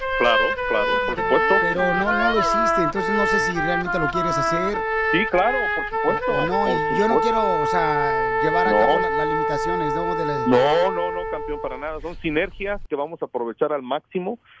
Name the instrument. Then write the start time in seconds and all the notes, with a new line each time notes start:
oboe
0.00 C5
0.56 B4
1.16 A4
1.77 G4
2.05 F4
2.33 E4
2.95 A4
3.54 G4
3.85 F4
4.12 E4
4.72 A4
5.31 G#4
5.91 A4
6.21 B4
6.50 A4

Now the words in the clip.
Claro, claro, por supuesto. Pero no, no lo hiciste, entonces no sé si realmente lo quieres hacer Sí, claro, por supuesto. o no. por Y yo no quiero, o sea, llevar a No. cabo la- las limitaciones, ¿no? De la- No, no, no, campeón, para nada. Son sinergias que vamos a aprovechar al máximo.